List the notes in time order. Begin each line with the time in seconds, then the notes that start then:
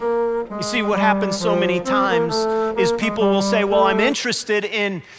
0.00 A#3
0.50 G#3
0.92 G3
1.39 F3
1.84 C4
2.09 A#3
2.28 A3
2.75 A#3
3.00 G#3
3.18 G3
3.70 A3